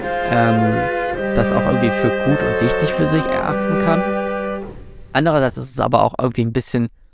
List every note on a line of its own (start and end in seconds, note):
0.00 1.15 G#3
0.00 1.17 F4
0.00 0.58 C5
0.00 1.16 F5
0.61 1.13 B4
1.13 2.31 G3
1.13 2.30 G4
1.13 3.44 C5
1.13 3.45 D#5
2.30 3.47 F#3
2.30 2.88 A4
2.91 3.48 C4
3.45 4.63 G3
3.45 4.63 G4
3.45 4.61 B4
3.45 4.60 D5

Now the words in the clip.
ähm, das auch irgendwie für gut und wichtig für sich erachten kann. Andererseits ist es aber auch irgendwie ein bisschen